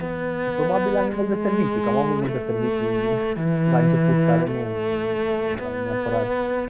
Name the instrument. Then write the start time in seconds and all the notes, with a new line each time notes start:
cello
0.00 B3
1.12 G#3
2.27 A3
3.36 E3
4.46 A3
5.59 B3